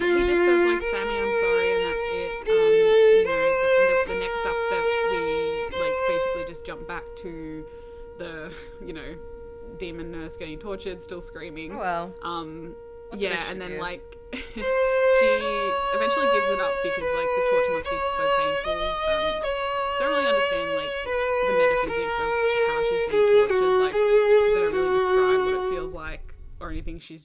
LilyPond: \new Staff \with { instrumentName = "violin" } { \time 4/4 \tempo 4 = 74 f'4 ais'2 a'4 | c''4 ais'2 c''4 | ais'1~ | ais'1~ |
ais'2 c''4 cis''4~ | cis''4 b'4 cis''4 dis''4 | cis''2 b'4 ais'4~ | ais'8 gis'8 fis'8 gis'4 fis'4. | }